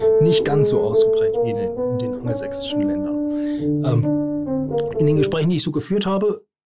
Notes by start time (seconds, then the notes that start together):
0.00 A3
0.44 G#3
0.91 A3
1.33 A#3
1.76 B3
2.25 C#4
2.69 D4
3.58 D3
4.02 D4
4.46 C4
4.70 A#3
4.93 A3
5.14 G3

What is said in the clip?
nicht ganz so ausgeprägt wie in den, in den angelsächsischen Ländern. Ähm, in den Gesprächen, die ich so geführt habe,